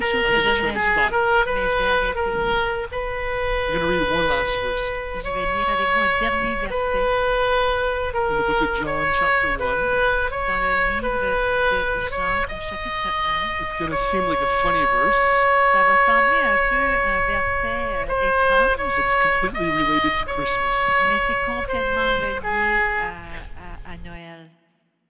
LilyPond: \new Staff \with { instrumentName = "oboe" } { \time 4/4 \tempo 4 = 83 ais'4 gis'8 ais'8 b'4 ais'4 | b'2.~ b'16 cis''8.~ | cis''4~ cis''16 b'2 ais'8.~ | ais'16 cis''4 b'4 cis''4 b'8.~ |
b'8. cis''8 dis''2 cis''8.~ | cis''1~ | cis''4 c''4 cis''4 dis''4 | cis''2 c''4 gis'4 | }